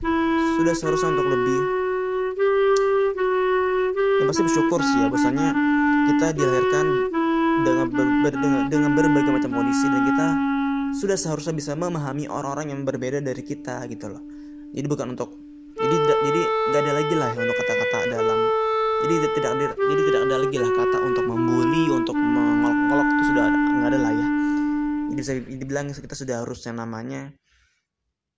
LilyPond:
\new Staff \with { instrumentName = "clarinet" } { \time 4/4 \tempo 4 = 76 e'4 fis'2 g'4 | fis'4 g'8 e'8 cis'8 d'16 cis'16 d'4 | fis'4 e'4 d'8 cis'8 d'4 | cis'2 d'2~ |
d'1 | a'2 b'4 a'4~ | a'4 g'4 fis'4 e'4 | d'1 | }